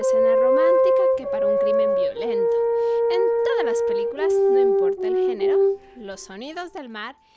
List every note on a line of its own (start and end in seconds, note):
0.00 1.22 C5
1.22 2.13 C#5
2.15 4.17 A#4
4.17 4.97 G4
4.97 5.37 F#4
5.38 5.78 G4